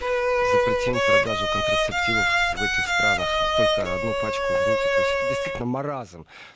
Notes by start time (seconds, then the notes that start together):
0.00 B4
0.93 C#5
1.26 D#5
1.90 F5
2.56 F#5
2.86 F5
3.17 D#5
3.85 C#5